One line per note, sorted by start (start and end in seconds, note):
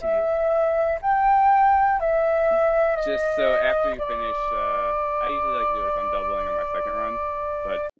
0.00 0.98 E5
1.01 2.00 G5
2.00 2.96 E5
2.96 3.94 D#5
3.97 7.90 D5